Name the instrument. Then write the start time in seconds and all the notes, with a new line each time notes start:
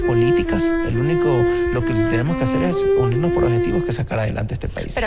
viola
0.00 F4
0.45 E4
0.93 F4
1.80 E4
2.26 C4
2.70 G4
3.11 F4